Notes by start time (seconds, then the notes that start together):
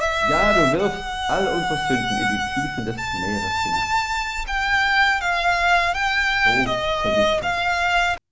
0.00 E5
0.79 F#5
2.97 A5
4.46 G5
5.21 F5
5.94 G5
6.66 D#5
7.42 F5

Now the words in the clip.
Ja, du wirfst all unsere Sünden in die Tiefen des Meeres hinab. So vergibt Gott.